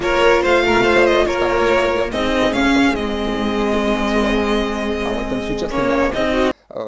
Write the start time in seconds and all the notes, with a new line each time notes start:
0.00 A#3 F4 A#4 C#5
0.42 A3 C5 F5
0.66 A#4
0.83 C5
1.06 D#5
1.26 A#3 A#4 C#5
2.11 C4 D#4 G#4 D#5
2.52 C#4 F5
2.94 G#3 C4 D#5
5.69 A#3 C#4 C#5
6.13 C4 D#4 D#5
6.31 F#4